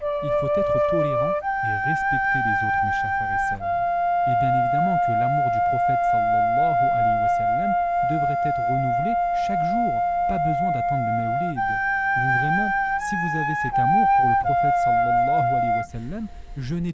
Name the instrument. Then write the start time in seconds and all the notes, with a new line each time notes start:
flute
0.00 D5
1.40 G5
3.59 F5
11.54 G5
12.98 G#5
13.71 G5
14.43 F5